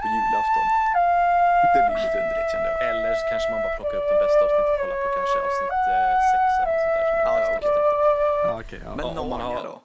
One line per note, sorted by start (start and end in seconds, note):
0.00 0.94 A5
0.94 1.88 F5
1.88 3.79 E5
3.82 4.77 D5
4.77 5.69 C#5
5.69 6.65 F#5
6.65 7.60 E5
7.61 8.56 D5